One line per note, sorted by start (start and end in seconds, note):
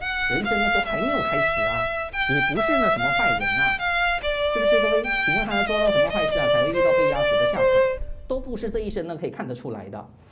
0.00 0.42 F#5
0.45 0.85 F5
0.85 2.11 E5
2.13 2.55 G5
2.56 2.98 E5
2.98 3.39 F5
3.39 3.78 G5
3.78 4.20 F5
4.22 5.03 D5
5.03 5.45 G5
5.50 5.66 F5
5.66 5.87 D#5
5.87 6.08 D5
6.10 6.31 D#5
6.31 6.72 D5
6.73 7.15 C5
7.15 7.55 D5
7.55 7.97 C5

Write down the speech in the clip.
人生呢都还没有开始啊，也不是呢什么坏人呐。是不是各位？请问他要做到什么坏事啊，才会遇到被压死的下场？都不是这一生呢可以看得出来的。